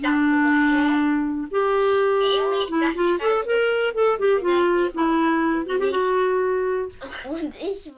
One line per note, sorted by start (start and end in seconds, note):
0.00 1.48 D4
1.51 2.68 G4
2.68 2.93 E4
2.94 3.19 F4
3.20 3.44 A4
3.45 3.94 A#4
3.94 4.18 A4
4.19 4.41 G4
4.41 4.90 F4
4.94 5.66 E4
5.66 5.78 F#4
5.79 5.90 G4
5.90 6.89 F#4